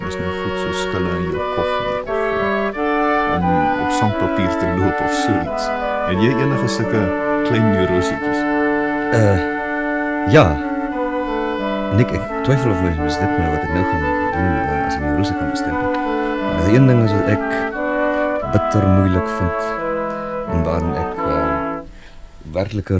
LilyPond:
<<
  \new Staff \with { instrumentName = "flute" } { \time 4/4 \tempo 4 = 88 cis''2 d''4 e''4 | fis''4 g''8 fis''8 e''4 fis''4 | e''8 d''8 cis''4 d''4 e''4 | fis''1~ |
fis''4 e''2 fis''4 | a''4 g''4 fis''2 | e''2 d''4 e''8 d''8 | cis''4 b'4 a'2 | }
  \new Staff \with { instrumentName = "oboe" } { \time 4/4 ais'2 b'4 cis''4 | d''4 b'4. a'4. | b'4 a'2.~ | a'1 |
b'2 a'2~ | a'2. b'4~ | b'4 a'8 g'8 fis'4 e'4~ | e'2~ e'8 dis'8 e'4 | }
  \new Staff \with { instrumentName = "clarinet" } { \time 4/4 fis'2. g'4 | a'4 d'4 e'4 d'8 cis'8 | b4 e'4 d'4. cis'8 | d'1~ |
d'2 cis'4 d'4 | e'8 d'8 e'8 cis'8 d'2~ | d'4 cis'4 d'4 b4 | a4 gis4 a8 b8 cis'4 | }
  \new Staff \with { instrumentName = "bassoon" } { \time 4/4 fis2 b4 a8 g8 | d'4 b4 cis'4 d'4 | gis4 a8 g8 fis8 d8 a4 | d2 d'4. cis'8 |
b8 a8 g4 a4 d4 | cis'8 b8 cis'8 a8 d'8 cis'8 b8 a8 | g4 a4 b4 gis4 | a4 e4 fis4 e4 | }
>>